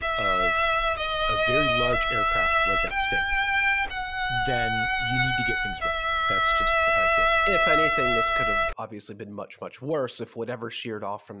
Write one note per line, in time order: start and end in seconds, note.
0.01 0.96 E5
0.96 1.92 D#5
1.92 2.89 E5
2.90 3.87 G5
3.89 5.81 F#5
5.81 8.71 E5